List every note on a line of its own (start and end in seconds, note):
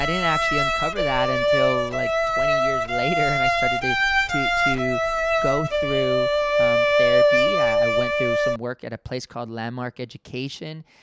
0.00 0.95 E5
0.95 1.90 D5
1.92 2.87 E5
2.87 3.81 F5
3.81 4.29 G5
4.29 4.76 F5
4.77 5.71 E5
5.71 8.56 D5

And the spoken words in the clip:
I didn't actually uncover that until like 20 years later, and I started to to to go through um, therapy. I, I went through some work at a place called Landmark Education,